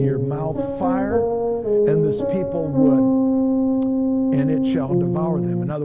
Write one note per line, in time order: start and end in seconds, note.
0.00 0.54 C#3
0.54 0.81 C#4
0.81 1.08 C4
1.10 1.63 A#3
1.63 2.18 G#3
2.19 2.72 C#4
2.72 4.88 C4
4.88 5.70 F3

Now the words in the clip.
your mouth fire, and this people wood, and it shall devour them." In other